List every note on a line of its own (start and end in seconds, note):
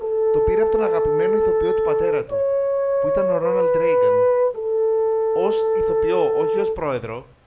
0.00 2.26 A4
2.28 3.40 C#5
3.40 4.53 B4
4.54 6.80 A4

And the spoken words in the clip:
το πήρε από τον αγαπημένο ηθοποιό του πατέρα του, που ήταν ο Ρόναλντ Ρέιγκαν. Ω ηθοποιό, όχι ως πρόεδρο,